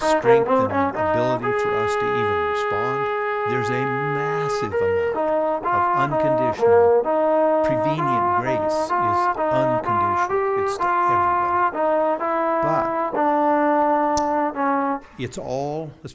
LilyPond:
\new Staff \with { instrumentName = "trombone" } { \time 4/4 \tempo 4 = 128 dis'8 ais8 c'8 cis'8 dis'4 gis'4~ | gis'1~ | gis'2 ais'4 dis'4 | f'4 dis'4 ais4 dis'4~ |
dis'4 f'4 dis'4 f'4 | dis'4 f'4 g'4 f'4~ | f'4 dis'4 e'2 | d'2. cis'4 | }